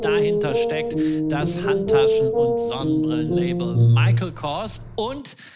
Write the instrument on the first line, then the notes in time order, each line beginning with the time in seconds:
tuba
0.00 G#3
0.48 A#3
0.91 D#3
1.41 F3
1.63 G3
1.87 A3
2.33 A#3
2.79 D#3
3.29 F3
3.73 A#2